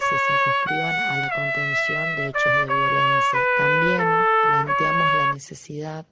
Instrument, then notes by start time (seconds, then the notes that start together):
trumpet
0.00 C#5
0.66 F#5
1.31 E5
2.33 D5
2.68 C#5
3.33 B4
3.98 A4
4.67 C#5